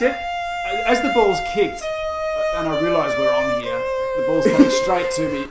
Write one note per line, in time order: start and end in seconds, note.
0.00 1.81 F5
1.81 2.71 D#5
2.71 3.62 D5
3.64 5.45 C5